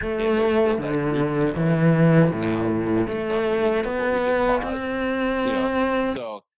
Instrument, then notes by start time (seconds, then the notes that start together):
cello
0.01 A3
0.77 D3
1.55 E3
2.31 A2
3.07 A3
3.84 B3
4.62 C4